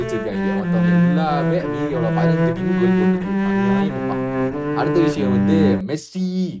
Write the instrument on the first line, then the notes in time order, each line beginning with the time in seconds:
cello
0.00 A3
0.33 G3
0.62 F3
1.27 E3
1.61 D3
1.91 E3
2.56 F#3
3.24 G3
3.89 C3
4.52 D3
5.17 G2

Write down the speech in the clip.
வச்சிருக்காங்க. மற்றவங்க எல்லாமே மீதி எவ்வளோ பதினஞ்சு டீமும் கோல் போட்டிருக்குது. அநியாயமாப்பா. அடுத்த விஷயம் வந்து மெஸ்ஸி